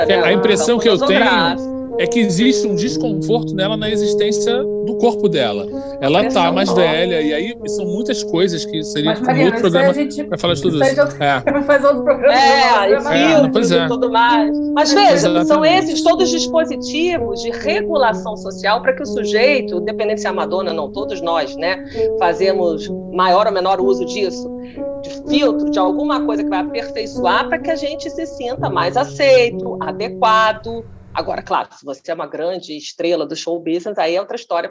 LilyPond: \new Staff \with { instrumentName = "tuba" } { \time 4/4 \tempo 4 = 63 ais4 c'4 ais8 gis8 dis4 | gis2 cis'8 c'8 ais4 | gis2. cis4 | cis'8 b8 ais4 c'4 d'4 |
dis'4 b4 ais8 gis8 fis4 | gis2 cis'4 a8 gis8 | fis4 b4 cis'8 d'4. | cis'8 b8 cis'4 cis4 fis4 | }